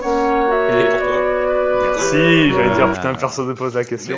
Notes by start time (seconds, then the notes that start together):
0.00 A#3 C#4 C#5 F#5
0.47 F#4 E5
0.99 B3 D5
1.47 B4
1.97 E3 G4 C#5
2.45 F#3 F#4 A#4
2.70 E4